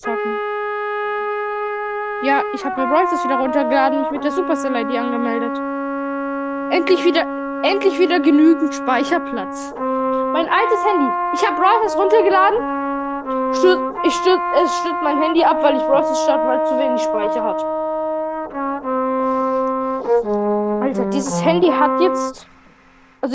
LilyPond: \new Staff \with { instrumentName = "trombone" } { \time 4/4 \tempo 4 = 86 gis'2.~ gis'8. fis'16 | f'4 dis'4 cis'2~ | cis'1~ | cis'2 c'4 f'4~ |
f'4 dis'4 cis'4 c'4 | f'2 dis'2~ | dis'2~ dis'8 cis'8 c'4~ | c'8. ais16 gis4 g8 f8 c'4 | }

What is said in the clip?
zocken. Ja, ich habe mir Brawl Stars wieder runtergeladen, mich mit der Supercell-ID angemeldet. Endlich wieder, endlich wieder genügend Speicherplatz. Mein altes Handy. Ich habe Brawl Stars runtergeladen. Stür, ich stür, es stürzt mein Handy ab, weil ich Brawl Stars starte, weil es zu wenig Speicher hat. Alter, dieses Handy hat jetzt. Also